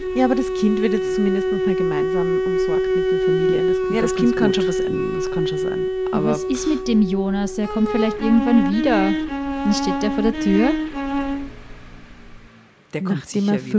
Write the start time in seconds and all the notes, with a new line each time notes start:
0.00 F#4
7.63 G#4
8.20 C#4
8.72 D#4
9.28 C#4
10.33 D#4
10.93 C#4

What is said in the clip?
Ja, aber das Kind wird jetzt zumindest noch mal gemeinsam umsorgt mit den Familien. Das Ja, das Kind kann gut. schon was ändern. Das kann schon sein. Aber was ist mit dem Jonas? Er kommt vielleicht irgendwann wieder. Dann steht der vor der Tür. der kommt Nachdem sicher er wieder.